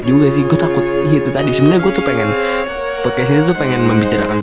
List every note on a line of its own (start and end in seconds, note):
0.00 1.76 C#3
0.00 1.34 F4
0.00 1.79 G#4
0.00 1.35 C#5
1.34 1.78 F#4
1.34 1.78 D#5
1.77 2.21 C#4
1.77 2.67 G#4
1.77 3.53 C#5
1.77 2.66 F5
2.23 2.66 C4
2.66 3.55 A#3
2.66 3.54 A#4
2.66 4.41 F#5
3.53 4.41 G#3
3.53 4.41 D#4
3.53 4.41 C5